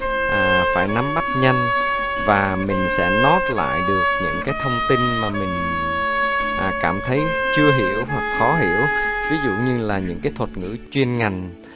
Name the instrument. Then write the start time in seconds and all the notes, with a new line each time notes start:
oboe
0.00 C5
0.87 C#5
2.68 C5
3.55 C#5
4.47 D#5
5.33 C#5
7.15 C5
8.08 G#4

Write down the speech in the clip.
à, phải nắm bắt nhanh và mình sẽ nốt lại được những cái thông tin mà mình à, cảm thấy chưa hiểu hoặc khó hiểu. Ví dụ như là những cái thuật ngữ chuyên ngành